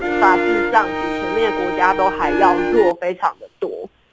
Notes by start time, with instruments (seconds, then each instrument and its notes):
0.00 double bass D4, viola F4, horn A#4, trumpet F5
0.72 viola D#4, double bass D#4, trumpet G5
2.19 double bass D4, viola F4, trumpet G#5
2.56 trumpet G5
2.75 trumpet A#5